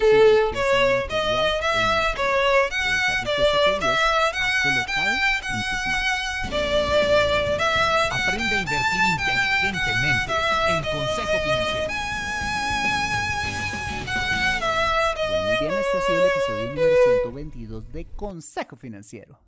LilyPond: \new Staff \with { instrumentName = "violin" } { \time 4/4 \tempo 4 = 111 a'4 cis''4 dis''4 e''4 | cis''4 fis''4 d''4 e''4 | fis''4 g''4 fis''2 | d''2 e''4 fis''8 g''8 |
a''4 g''4 fis''4 e''4 | dis''2 gis''2~ | gis''2 fis''4 e''4 | dis''4 cis''2 b'4 | }